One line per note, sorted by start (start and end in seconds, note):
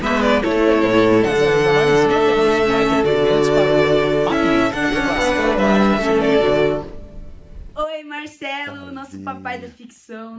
0.00 0.42 G#3
0.00 0.42 B3
0.00 0.42 B4
0.00 0.21 E5
0.21 0.42 D5
0.42 0.83 A3
0.42 1.27 E4
0.42 5.15 A4
0.42 1.24 C#5
0.83 1.25 A2
1.24 2.09 D3
1.24 2.64 D4
1.24 2.07 F#5
2.09 3.04 A3
2.09 3.04 E5
2.65 3.04 C#4
3.04 4.29 D3
3.04 4.29 F#4
3.04 4.31 D5
4.29 4.71 C#4
4.29 4.71 E4
4.29 4.72 E5
4.72 4.93 D4
4.72 6.00 D4
4.72 5.56 F#5
4.93 5.14 C#4
5.16 5.36 B3
5.16 6.00 B4
5.36 5.57 A3
5.57 5.97 G3
5.57 6.20 E5
5.97 6.39 A3
5.97 6.39 C#4
5.97 6.84 A4
6.20 6.83 D5
6.39 6.83 D3
6.39 6.81 F#4